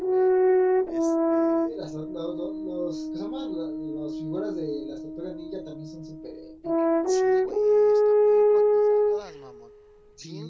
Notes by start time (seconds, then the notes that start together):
0.00 F#4
0.86 E4
1.71 D#4
6.64 E4
7.04 F#4
7.52 G#4